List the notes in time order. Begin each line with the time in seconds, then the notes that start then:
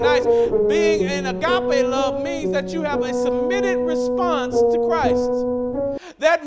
0.00 B3
0.24 A#3
0.51 G#3
0.97 F#3
1.46 B3
1.95 C#4
2.41 F#3
2.93 B3
4.52 A#3
5.02 B3
5.73 C#4